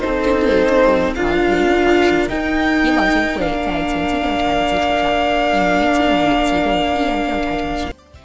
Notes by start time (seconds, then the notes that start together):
0.00 C4 D#4 A4 C5
1.15 D4 F4 A#4 F5
2.29 D#4 G5
3.38 A#3 D4 F5